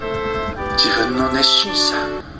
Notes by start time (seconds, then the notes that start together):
0.00 A3 A4 C5 E5
0.54 B3 G4 D5 G5
1.08 C4 E5 A5
1.66 D4 F#4 D5
1.92 A4